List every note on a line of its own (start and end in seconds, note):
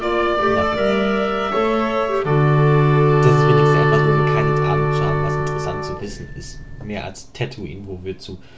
0.00 0.38 A#3
0.00 0.38 F4
0.00 0.75 D5
0.00 1.51 D5
0.39 0.76 A3
0.39 0.57 G4
0.58 0.75 A4
0.75 1.51 G3
0.75 1.50 A#4
0.75 2.25 E5
1.51 2.25 A3
1.51 2.08 A4
1.51 2.24 C#5
2.08 2.26 G4
2.24 6.00 D3
2.24 6.01 F#4
2.24 5.99 A4
2.24 6.00 D5